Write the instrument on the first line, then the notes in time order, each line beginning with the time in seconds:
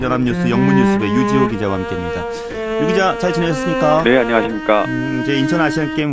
cello
0.00 D#3
0.30 F3
0.51 G3
1.00 G#3
1.50 A#3
2.53 A3
3.01 A#3
3.49 C4
4.00 A#3
4.50 D#4